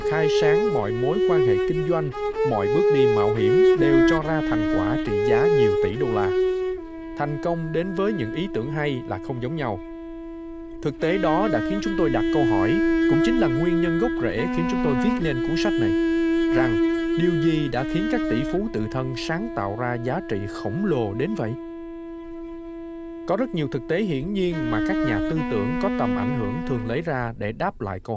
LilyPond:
\new Staff \with { instrumentName = "viola" } { \time 4/4 \tempo 4 = 71 gis'4 fis'4. gis'16 a'16 gis'4 | fis'8 e'8 dis'4 gis'4 fis'4 | e'1~ | e'4 dis'4 e'2~ |
e'4 b4 e'2~ | e'4 dis'4 e'2~ | e'1~ | e'4 dis'4 b2 | }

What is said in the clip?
khai sáng, mọi mối quan hệ kinh doanh, mọi bước đi mạo hiểm đều cho ra thành quả trị giá nhiều tỷ đô la thành công đến với những ý tưởng hay là không giống nhau. Thực tế đó đã khiến chúng tôi đặt câu hỏi, cũng chính là nguyên nhân gốc rễ khiến chúng tôi viết nên cuốn sách này. Rằng, điều gì đã khiến các tỷ phú tự thân sáng tạo ra giá trị khổng lồ đến vậy? Có rất nhiều thực tế hiển nhiên mà các nhà tư tưởng có tầm ảnh hưởng thường lấy ra để đáp lại câu